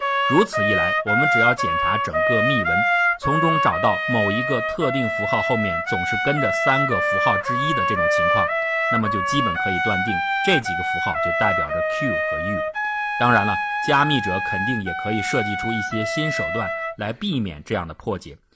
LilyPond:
\new Staff \with { instrumentName = "trumpet" } { \time 4/4 \tempo 4 = 113 cis''4 dis''4 f''4 cis''4 | dis''4 f''4 cis''4 dis''4~ | dis''4 e''2 fis''4 | e''4 d''4 cis''4 d''4 |
e''4 cis''4 fis''4 g''4 | fis''4 e''4 dis''2 | gis''1 | fis''2 e''2 | }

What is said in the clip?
如此一来，我们只要检查整个密文，从中找到某一个特定符号后面总是跟着三个符号之一的这种情况，那么就基本可以断定这几个符号就代表着 Q 和 U。当然了，加密者肯定也可以设计出一些新手段来避免这样的破解。